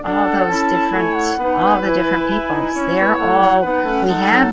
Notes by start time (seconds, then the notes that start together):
0.00 D4 A4 F#5
0.47 C#4 E4 A5
0.90 A3 C#5 G#5
1.13 F#5
1.36 B3 D#4 B4
1.81 E3 E4 G#5
2.29 E4
2.50 D#4
2.74 C#4 C#5
2.97 B3
3.16 A3 F#5
3.40 F#3
3.61 B3 D#4 B4
3.82 A3 C#4
4.06 G#3 D#4 A4
4.29 F#3